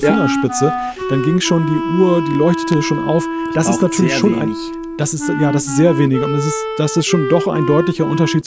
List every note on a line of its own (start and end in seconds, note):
0.01 0.46 C#4
0.46 0.93 B3
0.96 1.40 F#4
1.40 5.15 E4
5.16 5.63 D4
5.63 5.84 C#4
5.84 6.08 E4
6.11 7.04 A4
7.06 7.49 G4
7.49 7.95 F4
7.95 8.41 E4